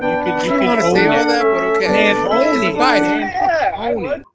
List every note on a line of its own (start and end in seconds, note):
0.00 0.45 B3
0.00 0.46 D4
0.00 0.69 B4
0.00 0.24 G5
0.24 0.47 F#5
0.46 0.93 C#4
0.46 0.92 E4
0.46 0.94 E5
0.71 3.21 A4
0.93 1.37 D4
0.93 1.39 D4
0.93 1.38 F#5
1.37 1.85 A3
1.37 1.83 C#4
1.37 1.84 E5
1.84 2.31 B3
1.84 2.29 D4
1.84 2.29 D5
2.29 2.76 C#4
2.29 2.74 E4
2.29 2.75 E5
2.74 3.20 D4
2.74 3.23 D4
2.74 3.24 F#5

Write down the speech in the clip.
You could. I You didn't could want to say that. all that, but okay. Man, own It's it, man. Yeah, I Own it.